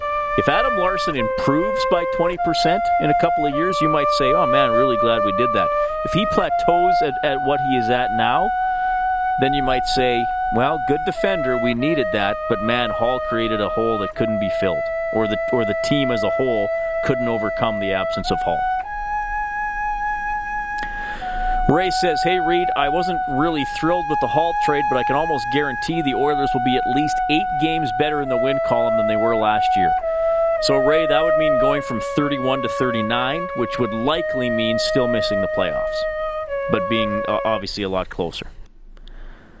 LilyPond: \new Staff \with { instrumentName = "flute" } { \time 4/4 \tempo 4 = 51 d''4 c''4 f''4 d''4~ | d''4 dis''8 f''8 fis''2~ | fis''4. e''8 dis''2 | e''2.~ e''8 fis''8 |
gis''2 fis''2 | gis''2 fis''2 | e''4 fis''8 e''8 dis''4 cis''4~ | cis''4 dis''2 cis''4 | }